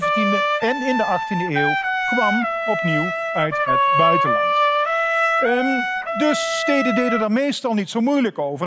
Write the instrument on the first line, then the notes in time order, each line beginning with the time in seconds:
trumpet
0.01 D5
0.60 A5
1.54 G5
1.83 F#5
2.43 E5
3.50 D5
3.66 C#5
4.25 D5
4.85 E5
5.44 F#5
6.05 E5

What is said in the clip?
17e en in de 18e eeuw kwam opnieuw uit het buitenland. Ehm, dus steden deden daar meestal niet zo moeilijk over.